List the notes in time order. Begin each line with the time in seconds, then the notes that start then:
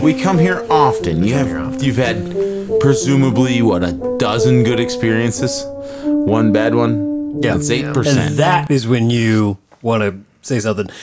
0.00 C4
0.34 A#3
0.67 A3
1.00 F3
1.31 C4
2.04 F3
2.33 G3
2.69 A3
3.00 F3
3.32 C4
4.01 B3
4.37 A3
4.68 B3
5.37 C#4
6.02 D4
7.33 D3